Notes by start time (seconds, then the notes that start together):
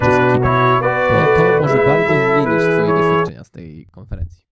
0.00 B2 D4 F#4 B4
0.42 E4 C#5
0.80 B3 F#4 B4 D5
1.22 A3
1.62 G#3 E4 E5
2.05 F#3 A4
2.44 E3 G#4 B4
2.87 C#5